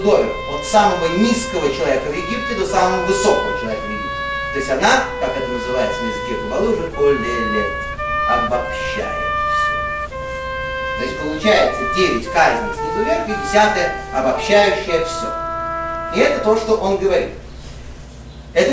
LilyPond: \new Staff \with { instrumentName = "oboe" } { \time 4/4 \tempo 4 = 113 c''1 | cis''4 b'2 cis''4~ | cis''4 b'2.~ | b'4 cis''2 d''4 |
c''4 d''2 c''4~ | c''4. d''16 e''16 d''4 c''8 ais'8 | a'4 g'2 a'4 | e'1 | }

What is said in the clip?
до верху. От самого низкого человека в Египте до самого высокого человека в Египте. То есть она, как это называется на языке Кабалы, уже колелет, обобщает все. То есть получается 9 казней снизу вверх и 10 обобщающее все. И это то, что он говорит. Это